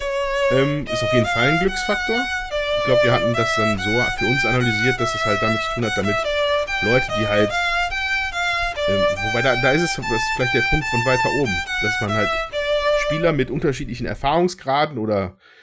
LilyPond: \new Staff \with { instrumentName = "violin" } { \time 4/4 \tempo 4 = 144 cis''2 dis''4 f''4 | fis''2 d''2 | e''4 fis''4 g''4 fis''4 | e''2 fis''8 e''8 d''4 |
g''4 dis''4 f''4 g''4 | f''4 d''4 g''2 | a''4 g''4 a''4. g''8 | fis''4 e''4 d''2 | }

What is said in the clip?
ähm, ist auf jeden Fall ein Glücksfaktor. Ich glaube, wir hatten das dann so für uns analysiert, dass es halt damit zu tun hat, damit Leute, die halt, ähm, wobei da, da ist es das ist vielleicht der Punkt von weiter oben, dass man halt Spieler mit unterschiedlichen Erfahrungsgraden oder